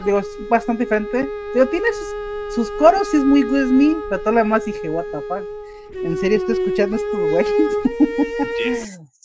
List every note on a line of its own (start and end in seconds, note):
0.00 5.90 G#4
5.94 6.91 F#4
6.91 7.85 G#4
7.85 8.83 A#4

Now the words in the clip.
digo, es bastante diferente. Digo, tiene sus, coros y es muy good me, pero todo lo demás dije, what the fuck. En serio estoy escuchando estos güeyes. Yes.